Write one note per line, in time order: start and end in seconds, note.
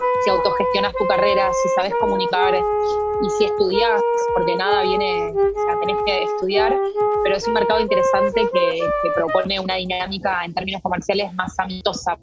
0.00 0.92 B4
0.93 1.85 C5
1.88 2.33 A#4
2.33 3.70 G#4
3.70 4.62 A#4
4.62 5.31 G#4
5.31 5.52 G4
5.52 6.44 G#4
6.48 6.92 G4
6.92 7.38 G#4
7.41 7.87 A#4
7.87 8.31 C5
8.31 8.50 A#4
8.50 8.73 C5
8.78 9.24 D5
9.25 9.44 D#5